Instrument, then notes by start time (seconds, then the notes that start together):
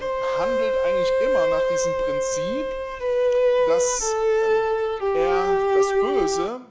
violin
0.00 C5
2.99 B4
3.99 A4
4.99 G4